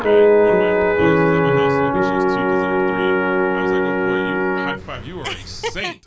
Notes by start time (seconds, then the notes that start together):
0.00 G#3 D#4 G#4 B4
0.50 F#3
0.97 E3 C#4
1.46 C#3
1.93 F#3 F#4 A#4